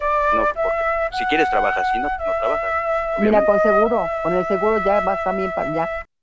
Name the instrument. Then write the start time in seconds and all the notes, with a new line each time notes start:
flute
0.00 D5
0.55 E5
1.10 F#5
2.18 E5
3.33 D#5
3.85 E5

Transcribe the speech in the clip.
No, porque si quieres trabajar si no, no trabajas. Mira, con seguro, con el seguro ya vas también para ya